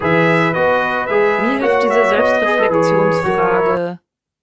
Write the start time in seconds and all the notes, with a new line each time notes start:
0.00 E3 G#4 B4 E5
0.53 B3 F#4 D#5
1.06 G#3 G#4 E5
1.60 A#3 F#4 C#5 F#5
1.89 E5
2.15 B3 D#5
2.44 G#4 B4
2.58 A4
2.68 E3 G#4 C#5
3.23 F#3 F#4 A#4
3.52 E4